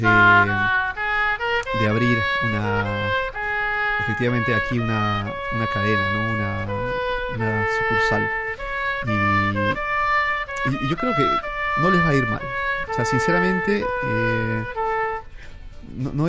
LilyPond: \new Staff \with { instrumentName = "oboe" } { \time 4/4 \tempo 4 = 126 f'4 fis'4 gis'4 ais'8 c''8 | cis''4. ais'8 c''4 gis'4~ | gis'4 cis''4 dis''4 cis''4~ | cis''2 b'4. a'8~ |
a'2 cis''4 d''4 | c''8 d''4. cis''8 dis''8 e''4 | d''2 cis''4 a'4~ | a'4 b'2 a'4 | }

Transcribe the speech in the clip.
de, de abrir una, efectivamente aquí una, una cadena, ¿no? Una, una sucursal. Y, y, yo creo que no les va a ir mal. O sea, sinceramente, eh, no,